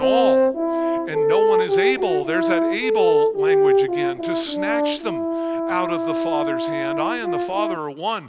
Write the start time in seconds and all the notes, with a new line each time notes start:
0.00 C4
0.54 E4
1.12 A4
1.68 G4
1.97 F#4
2.23 E4
2.79 A4
3.33 G4
3.87 F4
4.18 E4
4.46 D4
4.99 E4
7.22 F4
7.53 E4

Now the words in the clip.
all. And no one is able, there's that able language again, to snatch them out of the Father's hand. I and the Father are one.